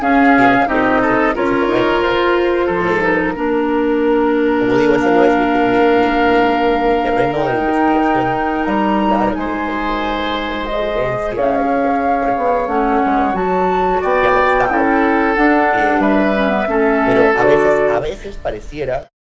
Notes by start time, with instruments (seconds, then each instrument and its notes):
0.00 bassoon C#4, clarinet C#4, oboe G#4, flute F5
0.66 bassoon C4, clarinet D#4, oboe G4, flute D#5
1.01 oboe A4
1.34 bassoon C#4, clarinet F4, oboe A#4, flute C#5
1.67 bassoon D#4
2.01 bassoon F4, flute C5
2.66 bassoon F3, oboe A4
3.00 clarinet D#4, flute A#4
3.35 bassoon A#3, clarinet D4, oboe A#4
5.00 flute F5
7.35 bassoon D#4, clarinet D#4, flute G5
8.63 bassoon G3, flute A#5
9.34 bassoon G#3, oboe C5, flute G#5
10.65 clarinet G#4, flute D#5
11.35 bassoon C#4, oboe C#5, flute F5
12.37 bassoon B3
12.67 bassoon A3, clarinet C#4, flute F#5
13.05 bassoon G#3
13.33 bassoon F#3, clarinet F#4, flute A5
14.00 bassoon B3, oboe D5, flute G5
14.68 bassoon C#4, clarinet E4, oboe A4
15.35 clarinet D4, bassoon D4, flute F#5
15.99 bassoon G3, oboe B4, flute E5
16.35 clarinet C#4
16.48 clarinet B3
16.67 bassoon A3, clarinet C#4, oboe A4
17.33 bassoon D3, clarinet F#4, flute D5